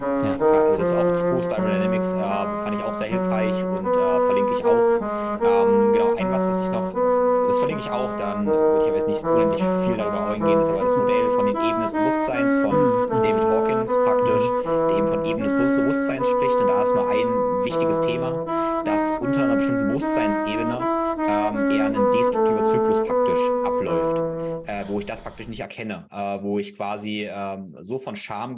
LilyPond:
\new Staff \with { instrumentName = "bassoon" } { \time 4/4 \tempo 4 = 78 cis8 dis8 f4 fis4 gis4 | fis4 b4 ais8 gis8 ais4 | fis4 b4 gis4 dis4 | e8 fis8 gis8 e8 b4 e'8 dis'8 |
cis'8 b8 a4 b4 e4 | cis'4 b2 e4 | e'8 dis'8 cis'4 dis'4 e'8 dis'8 | cis'8 b8 a4 b4 e4 | }